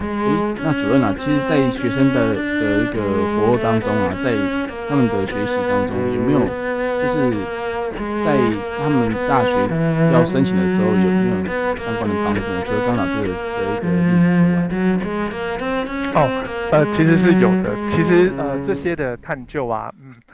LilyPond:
\new Staff \with { instrumentName = "cello" } { \time 4/4 \tempo 4 = 102 gis4 cis'4 c'4 cis'4 | d'4 gis4 a8 b8 cis'4 | ais4 b4 b,4 b4~ | b8 ais4 gis4 ais4 b8~ |
b8 e4 fis2 b8 | ais8 gis8 ais8 b8 cis'8 ais4 f8~ | f4 fis8 gis8 ais8 c'8 cis'8 c'8 | ais8 gis8 fis4 gis4 cis4 | }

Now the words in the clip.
诶，那主任啊，其实，在学生的的一个活动当中啊，在他们的学习当中有没有，就是在他们大学要申请的时候有没有相关的帮助？除了刚刚老师的的一个例子之外。哦，呃，其实是有的。其实，呃，这些的探究啊，嗯，